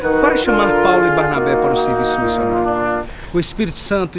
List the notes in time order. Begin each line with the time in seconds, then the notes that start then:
0.00 D#3 D#4 F#4 B4
0.42 D3 F4 A#4
0.88 G#4
1.30 D#3 A#3 F#4
1.74 D#4
2.18 A#2 F4
2.62 D4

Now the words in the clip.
para chamar Paulo e Barnabé para o serviço missionário. O Espírito Santo